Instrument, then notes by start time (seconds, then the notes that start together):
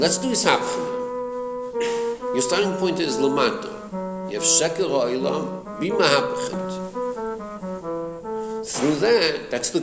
bassoon
0.00 F#3
0.43 B3
1.72 A#3
2.19 B3
2.60 F#3
3.04 A3
3.47 G#3
3.90 F#3
4.34 E3
5.19 F#3
5.64 G#3
5.88 A#3
6.05 B3
6.51 F#3
6.92 B3
7.15 A3
7.38 G#3
7.60 F#3
7.81 E3
8.22 A3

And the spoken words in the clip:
let's do his hapchana. Your starting point is lamata. You have sheker ha'ilam, be mahapachet. Through that, that's the